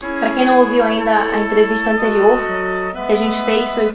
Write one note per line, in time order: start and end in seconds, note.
0.00 0.48 C#4
0.00 1.98 E4
0.00 0.98 G#4
0.00 1.96 C#5
0.48 0.97 B3
0.98 1.96 A3
0.98 2.94 A4
1.96 2.47 G#3
1.96 2.91 F#4
1.96 2.93 D#5
2.47 2.96 F#3
2.91 3.94 G#3
2.91 3.90 B3
2.91 3.92 B4
2.91 3.91 E5